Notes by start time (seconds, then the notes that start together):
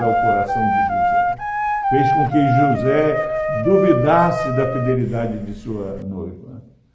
0.00 F5
0.47 G5
0.88 F5
1.38 G#5
1.83 G5
2.30 F5
2.74 D#5
3.63 D5
4.09 D#5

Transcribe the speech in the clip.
ao coração de José. Fez com que José duvidasse da fidelidade de sua noiva.